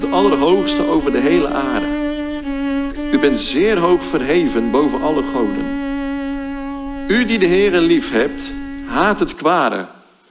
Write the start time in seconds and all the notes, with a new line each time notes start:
0.00 C#4
0.49 D4
1.00 C#4
1.48 D4
2.43 C#4
2.96 D4
3.46 C#4